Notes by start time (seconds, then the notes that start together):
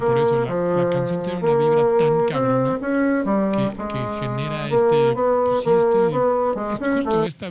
0.00 A#3
0.47 F3
1.40 A#3
2.32 C4
2.81 C#4
3.25 G3
3.77 G#3
4.69 A#3
5.14 B3
5.64 A#3
6.11 B3
6.55 G#3
6.79 C#4
7.04 A3